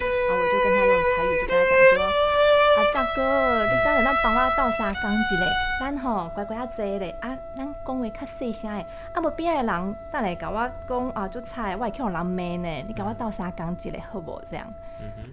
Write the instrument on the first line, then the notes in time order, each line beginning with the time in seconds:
violin
0.00 B4
1.48 C5
1.95 D5
2.95 E5
4.94 F#5
5.90 E5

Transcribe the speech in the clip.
啊，我就跟他用台语，就跟他讲说。啊，大哥，你当然咱帮我倒三缸一个，咱吼乖乖啊坐咧，啊，咱讲话较细声诶，啊，无边仔的人等下甲我讲啊，做菜我会去互人骂呢，你甲我倒三缸一个好无？这样，